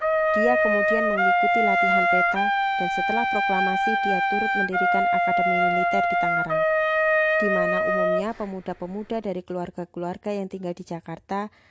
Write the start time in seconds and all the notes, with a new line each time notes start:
0.00 D#5
1.17 F5
2.35 G5
4.72 F5
6.49 D#5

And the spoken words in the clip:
Dia kemudian mengikuti latihan peta dan setelah proklamasi dia turut mendirikan Akademi Militer di Tangerang di mana umumnya pemuda-pemuda dari keluarga-keluarga yang tinggal di Jakarta